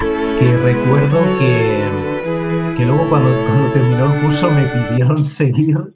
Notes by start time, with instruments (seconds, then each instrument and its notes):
0.00 cello A3, viola C#4, violin E4 A4
0.53 cello G#3, viola B3, violin B4
1.09 cello F#3, viola F#4, violin A4 C#5
1.39 cello E3
1.66 cello D3, violin B4
2.22 cello E3, viola E4, violin G#4
2.76 cello A2, violin A4 C#5
3.89 cello D4, viola D4, violin F#5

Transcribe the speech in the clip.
que recuerdo que, que luego cuando, cuando terminó el curso me pidieron seguir,